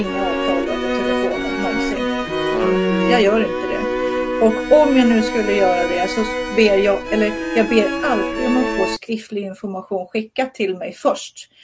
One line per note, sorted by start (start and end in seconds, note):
0.00 0.68 A#3
0.00 0.66 C#4
0.00 2.23 F#4
0.00 0.66 C#5
0.66 1.30 B3
0.66 1.31 B3
0.66 1.30 D#5
1.30 1.93 A#3
1.30 1.97 C#4
1.30 1.94 F#5
1.93 2.25 B3
1.93 2.26 B3
1.93 2.58 D#5
2.26 2.59 D#3
2.26 2.89 F#4
2.26 2.59 B4
2.59 3.24 F#3
2.59 3.23 A#4
2.59 3.24 C#5
2.89 3.21 E4
3.24 7.05 B3
3.24 7.07 D#4
3.24 4.48 F#4
3.24 4.49 B4
4.48 7.67 B4
4.48 7.04 F#5
7.05 7.37 E4
7.05 8.96 E4
7.05 8.33 G#5
7.39 7.68 D#4
7.68 8.00 C#4
7.68 8.96 C#5
8.01 8.32 B3
8.33 8.96 A3
8.33 8.96 A5